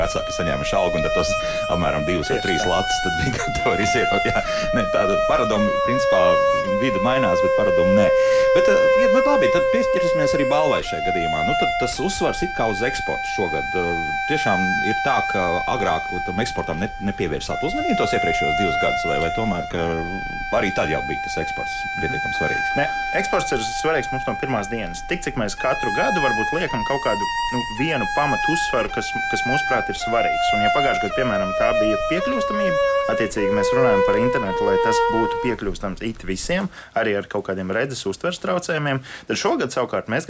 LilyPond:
\new Staff \with { instrumentName = "violin" } { \time 4/4 \tempo 4 = 54 dis''2 fis''4 f''4 | dis''4 cis''4 c''2~ | c''4.~ c''16 f''4 g''4~ g''16~ | g''2.~ g''8. f''16~ |
f''4.~ f''16 g''2~ g''16~ | g''2. gis''4 | ais''4 gis''4 g''4 f''4 | dis''4 cis''4 b'4 ais'4 | }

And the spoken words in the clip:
vecāki saņēmuši algu un tos apmēram divas vai Tieši trīs tā. latus, tad bija gatavi arī izietot. Jā, ne, tāda paraduma, principā, vide mainās, bet paraduma nē. Bet, eh, ja, nu, labi, tad piesķersimies arī balvai šajā gadījumā. Nu, tad tas uzsvars it kā uz eksportu šogad. Eh, Tiešām ir tā, ka agrāk tam eksportam ne, nepievērsāt uzmanību tos iepriekšējos divus gadus, vai, vai tomēr, ka arī tad jau bija tas eksports pietiekami svarīgs. Ne, eksports ir svarīgs mums no pirmās dienas. Tik cik mēs katru gadu varbūt liekam kaut kādu nu, vienu pamatu uzsvaru, kas, kas mūsuprāt ir svarīgs. Un, ja pagājušajā gadā, piemēram, tā bija piekļūstamība, attiecīgi mēs runājam par internetu, lai tas būtu piekļūstams it visiem, arī ar kaut kādiem redzes uztveres traucējumiem, tad šogad savukārt mēs